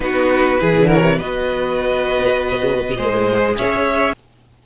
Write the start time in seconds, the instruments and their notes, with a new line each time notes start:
0.00 cello B3, viola D#4, violin F#4 B4
0.58 cello E3, viola E4, violin G#4
0.86 violin A#4 C#5
1.17 cello B3, viola F#4, violin B4 D#5
2.96 cello G#3, viola G#4, violin C5
3.57 cello C#4, violin C#5 E5